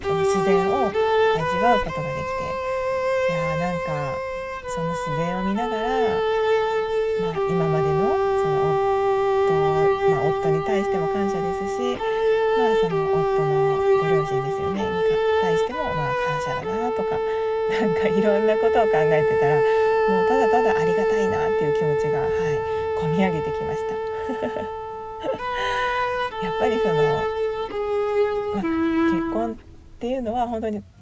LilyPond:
\new Staff \with { instrumentName = "violin" } { \time 4/4 \tempo 4 = 65 g'4 a'8 b'8 c''2~ | c''4 b'4 a'2 | g'1~ | g'4 a'4 g'2 |
a'4 b'4 a'2~ | a'1~ | a'2.~ a'8 b'8~ | b'8 a'4. gis'4 e'4 | }